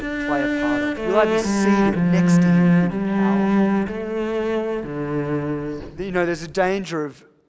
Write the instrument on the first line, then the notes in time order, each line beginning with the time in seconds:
cello
0.00 D4
0.96 A3
1.44 G3
1.94 F3
2.90 G3
3.87 A3
4.83 D3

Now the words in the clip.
play a part of? Will I be seated next to him in power? You know, there's a danger of